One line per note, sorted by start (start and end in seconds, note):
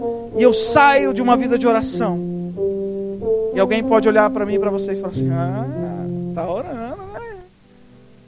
0.00 0.32 A#3
0.33 0.65 A3
0.65 0.97 A#3
0.97 1.29 G3
1.29 1.92 C4
1.92 2.56 F3
2.56 3.20 G3
3.21 3.53 A3
3.53 3.81 B3
3.81 4.45 C4
4.49 5.13 G3
5.14 5.74 C3
5.74 6.38 F3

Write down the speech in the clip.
E eu saio de uma vida de oração. E alguém pode olhar para mim e para você e falar assim: ah, está orando, né?